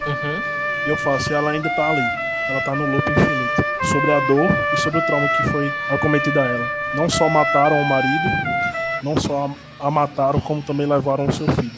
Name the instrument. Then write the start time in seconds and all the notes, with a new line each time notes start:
trumpet
0.00 D5
1.62 F5
2.16 E5
2.71 D5
3.79 C5
4.36 D5
4.92 E5
5.46 D5
7.10 E5
7.64 G5
8.44 F5
8.73 E5